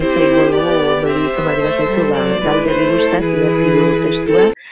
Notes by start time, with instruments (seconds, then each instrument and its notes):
0.00 cello C4, viola E4, violin G4 C5
0.51 cello B3, viola G4, violin D5
1.05 cello C4, violin C5 E5
1.34 cello B3
1.59 cello A3, viola A4
1.88 cello G3
2.14 cello F#3, violin D5
2.40 cello G#3, viola E4, violin B4
2.65 cello A3, violin C5
2.97 violin A4
3.20 cello E3, violin G#4 B4
4.25 cello C4, violin A4